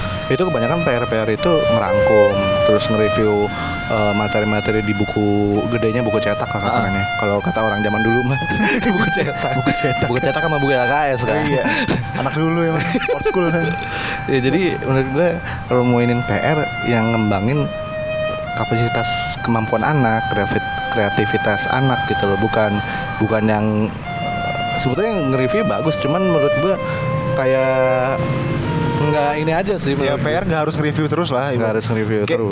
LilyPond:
\new Staff \with { instrumentName = "violin" } { \time 4/4 \tempo 4 = 65 dis''4. d''8 c''8 d''8 dis''8 f''8~ | f''2 dis''4 f''4 | g''4 gis''8 g''8 f''4 g''4 | a''4 g''2.~ |
g''4 f''2 dis''4 | f''4 g''2.~ | g''2 f''4 dis''4 | d''4 c''2 ais'4 | }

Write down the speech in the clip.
itu kebanyakan PR-PR itu ngerangkum terus nge-review uh, materi-materi di buku gedenya buku cetak lah kasarannya kalau kata orang zaman dulu mah buku cetak. Buku cetak. buku cetak sama buku LKS kan. Iya. Anak dulu emang old school. Ya jadi menurut gue kalau mau inin PR yang ngembangin kapasitas kemampuan anak kreativitas anak gitu loh. Bukan bukan yang eh, sebetulnya nge-review bagus. Cuman menurut gue kayak nggak ini aja sih ya. PR nggak harus nge-review terus lah Nggak harus nge-review Kayak- terus.